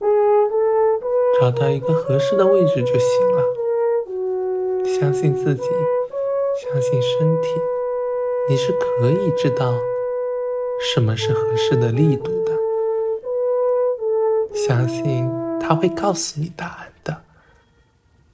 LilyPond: \new Staff \with { instrumentName = "horn" } { \time 4/4 \tempo 4 = 118 gis'4 a'4 b'4 ais'8 b'8 | cis''4. b'4. ais'4 | fis'2. b'4 | cis''4 b'2.~ |
b'1~ | b'2 a'4. gis'8 | a'2 b'4. a'8~ | a'8 gis'8 e'2. | }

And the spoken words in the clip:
找到一个合适的位置就行了。相信自己，相信身体，你是可以知道什么是合适的力度的。相信他会告诉你答案的，